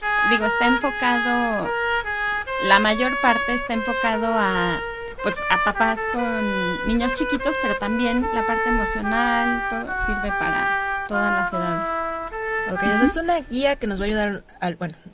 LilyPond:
\new Staff \with { instrumentName = "oboe" } { \time 4/4 \tempo 4 = 146 gis'4 ais'4 gis'2 | ais'4 gis'4 c''4 cis''4~ | cis''4 c''4 ais'2~ | ais'8 c''8 d''4 g'8 a'8 b'4~ |
b'4 c''8 b'8 c''4 b'4 | a'2 g'2 | fis'4 g'2 f'4 | e'2 a'4 g'4 | }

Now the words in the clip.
digo, está enfocado, la mayor parte está enfocado a pues a papás con niños chiquitos, pero también la parte emocional, todo sirve para todas las edades. Ok, esa es una guía que nos va a ayudar al, bueno,